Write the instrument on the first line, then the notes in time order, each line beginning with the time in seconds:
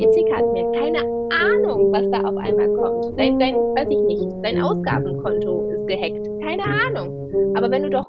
tuba
0.00 A3
0.36 A#3
1.38 G#3
1.74 G3
2.45 G#3
2.77 A#3
3.17 C4
3.51 A#3
3.84 G#3
4.17 F#3
4.51 F3
4.90 C#3
5.23 G#3
6.65 C#3
7.31 G3